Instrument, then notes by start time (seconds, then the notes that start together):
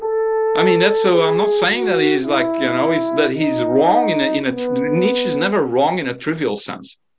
horn
0.00 A4
1.11 G#4
1.67 F#4
2.22 E4
3.32 D#4
4.46 B3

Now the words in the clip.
I mean, that's so. I'm not saying that he's like you know, he's that he's wrong in a in a Nietzsche is never wrong in a trivial sense,